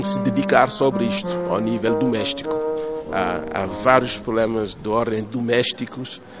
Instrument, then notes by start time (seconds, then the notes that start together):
bassoon
0.00 G3
0.60 G#3
0.90 G3
1.21 F3
1.84 D#3
2.12 C#3
2.42 D#3
3.05 D#2
3.64 G#2